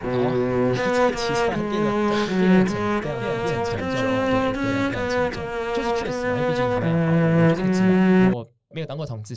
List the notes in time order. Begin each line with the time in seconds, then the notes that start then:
0.02 B2
0.76 B3
1.13 A#3
1.54 G#3
2.28 F#3
2.67 G#3
3.02 A#3
3.79 C4
4.54 C#4
4.93 B3
5.33 A#3
6.06 B3
6.81 E3
7.57 F#3